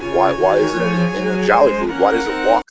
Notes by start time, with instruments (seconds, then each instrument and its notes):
0.00 cello C#3, viola F4, violin C#5 G#5
0.35 cello D#3, viola F#4
0.75 cello F3, viola G#4
1.12 cello F#3
1.49 cello G#3, violin C5
1.87 cello A#3, viola C#4, violin A#4 F#5
2.25 cello C4, viola D#4